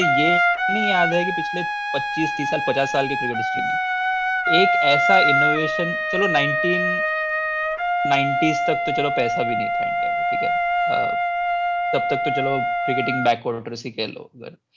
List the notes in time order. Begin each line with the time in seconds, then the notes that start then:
0.00 F5
0.57 F#5
1.11 G#5
3.33 F#5
4.44 F5
5.55 D#5
7.78 F5